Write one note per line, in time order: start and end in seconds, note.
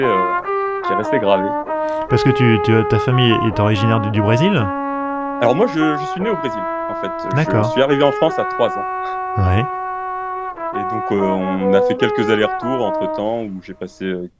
0.02 0.43 F4
0.43 0.83 G4
0.83 1.03 F4
1.03 1.24 D#4
1.24 1.66 D4
1.67 2.08 D#4
2.09 3.10 G#4
3.10 3.29 F#4
3.29 3.49 F4
3.52 3.73 D#4
3.73 4.14 C#4
4.14 4.56 D#4
4.56 5.79 C#4
5.79 6.20 F#4
6.22 7.43 E4
7.43 7.85 D#4
7.89 8.28 G#4
8.28 10.55 F#4
10.56 10.73 E4
10.73 11.15 F#4
11.19 11.39 D#4
11.39 11.58 C#4
11.58 11.98 B3
11.98 12.40 G#4
12.41 12.61 F#4
12.61 12.82 E4
12.82 13.23 D#4